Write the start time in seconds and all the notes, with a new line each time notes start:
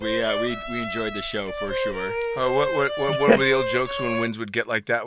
0.00 C5
0.24 D5
0.47 E5
1.46 D5
1.68 C5
1.92 A#4
2.41 C5
2.85 D5
3.35 C5
3.85 C#5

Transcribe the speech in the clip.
We uh we we enjoyed the show for sure. Oh, what what what what were the old jokes when winds would get like that?